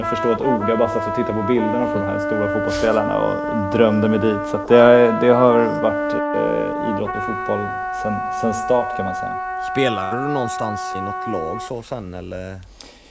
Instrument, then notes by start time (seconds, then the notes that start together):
trombone
0.00 E4
0.42 D4
0.60 E4
1.56 D4
4.70 E4
5.47 D4
7.06 F#4